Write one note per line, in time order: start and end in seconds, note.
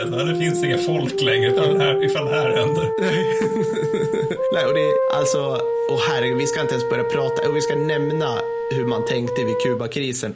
0.00 1.09 F4
1.10 2.17 G4
2.17 4.35 A4
4.35 5.43 C5
5.43 9.25 A#4
9.25 9.79 B4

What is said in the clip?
Ja. Det finns inga folk längre på den här, ifall det här händer. Nej, och det är alltså, och herregud, vi ska inte ens börja prata, och vi ska nämna hur man tänkte vid Kubakrisen.